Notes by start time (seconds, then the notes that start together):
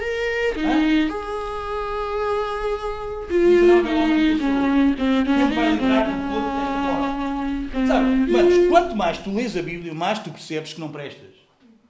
0.00 A#4
0.56 D#4
1.09 G#4
3.30 F4
3.84 D#4
4.39 C#4
4.98 C4
5.25 C#4
5.50 D#4
5.78 C4
6.04 C#4
7.73 C4
8.27 F4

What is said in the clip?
hã? miserável homem que eu sou, quem me vai livrar do corpo desta morte? Sabe, manos, quanto mais tu lês a Bíblia, mais tu percebes que não prestas.